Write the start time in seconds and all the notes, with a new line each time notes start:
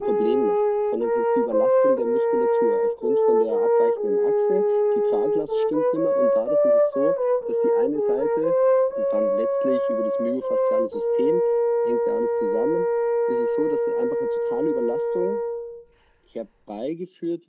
0.00 G#4
1.00 A#4
1.51 C5
1.97 A#4
3.00 A4
3.48 A#4
3.96 G#4
5.47 A4
5.72 B4
5.95 C#5
6.45 D5
6.92 C#5
7.17 B4
7.42 A#4
7.94 G#4
8.18 A#4
8.42 C5
8.91 C#5
10.41 C5
10.92 A#4